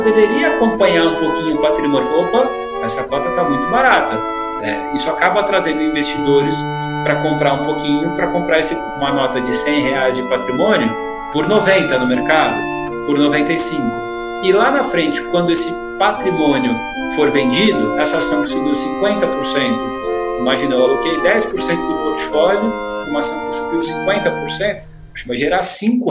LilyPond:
<<
  \new Staff \with { instrumentName = "oboe" } { \time 4/4 \tempo 4 = 78 a'4 b'4 cis''2 | d''4 e''4 fis''2~ | fis''1~ | fis''8. e''2 f''4 a''16~ |
a''8. f''2.~ f''16~ | f''4 g''2 f''4 | dis''2. d''4 | dis''4 f''2 g''4 | }
  \new Staff \with { instrumentName = "saxophone" } { \time 4/4 e'2 a'4 cis''4 | b'4 a'2.~ | a'2.~ a'8. b'16~ | b'4.~ b'16 a'2 d''16~ |
d''1~ | d''2~ d''8 c''4 b'8 | c''2. ais'8 gis'8 | g'4 c''4 ais'2 | }
  \new Staff \with { instrumentName = "saxophone" } { \time 4/4 cis'4 e'4. fis'4 g'8 | fis'4 e'4 d'2~ | d'1~ | d'4.~ d'16 cis'4 d'4 f'16~ |
f'1~ | f'4 d'4 e'4 f'4 | g'2 f'2 | dis'2 d'4 ais4 | }
  \new Staff \with { instrumentName = "tuba" } { \time 4/4 a4 gis4 a4 ais4 | b4 cis'4 d'2 | d4.~ d16 d'4. cis'8 b16~ | b16 a8 g4 a4 d4 d'16~ |
d'8. ais2.~ ais16~ | ais4 b4 c'4 d'4 | c'2 a4 ais8 b8 | c'8 ais8 gis4 ais4 dis4 | }
>>